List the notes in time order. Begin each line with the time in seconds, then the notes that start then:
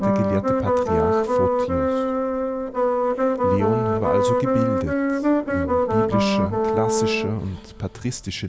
0.00 G3
0.42 C4
0.64 B3
0.84 A3
1.25 B3
1.66 C4
2.73 B3
3.17 C4
3.37 B3
3.58 A3
4.02 B3
4.43 C4
4.84 C#4
5.22 D4
5.46 C#4
5.66 B3
5.87 A3
6.10 G3
6.50 A3